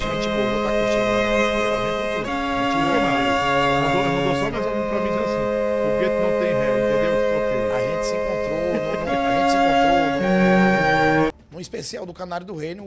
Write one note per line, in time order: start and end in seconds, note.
0.00 2.26 G#3
0.00 10.19 G#4
0.00 2.24 C5
0.00 2.24 D#5
2.24 3.40 C#4
2.24 4.50 C#5
2.24 4.51 F5
3.40 4.53 C#3
4.51 9.06 G#3
4.51 9.07 C5
4.51 9.04 D#5
9.06 10.19 C#4
9.06 11.30 C#5
9.06 10.19 F5
10.19 10.75 F#3
10.19 11.30 A#4
10.19 11.30 G5
10.77 11.30 D#3